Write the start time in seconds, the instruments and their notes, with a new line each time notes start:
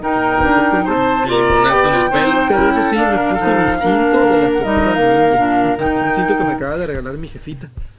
0.00 clarinet D#4, bassoon D#4, oboe A#4, flute G5
0.42 bassoon D4
0.84 bassoon C4, oboe C5, flute A5
1.24 bassoon A#3, clarinet F4, oboe D5, flute A#5
1.68 bassoon B3, clarinet G4, flute G5
1.90 clarinet F4
2.09 bassoon C4, clarinet D#4, oboe C5
2.51 bassoon C#4, clarinet E4, oboe A#4
2.74 oboe A4
2.94 clarinet D4, bassoon D4, flute F5
3.15 oboe A#4
3.33 clarinet D#4, oboe A4
3.40 bassoon F3
3.79 bassoon A#3, clarinet D4, oboe A#4
4.53 flute F#5
4.63 bassoon G3, clarinet D#4, flute D#5
4.94 bassoon A#3, flute F5
5.36 bassoon A#2, clarinet D4
5.77 bassoon D#3, clarinet D#4, flute G5